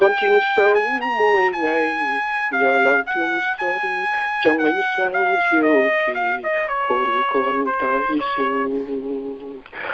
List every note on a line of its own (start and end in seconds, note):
0.00 0.74 G5
0.74 1.00 G#5
1.01 1.52 A#5
1.52 2.52 G#5
2.52 3.03 F5
3.06 3.57 F#5
3.57 4.58 G#5
4.58 5.09 F#5
5.13 5.62 F5
5.62 6.14 D#5
6.14 6.40 F5
6.43 6.68 D#5
6.68 7.65 C#5
7.65 8.17 C5
8.19 8.70 C#5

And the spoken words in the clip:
con chiến sống mỗi ngày, nhờ lòng thương xót trong ánh sáng diệu kỳ, hồn con tái sinh.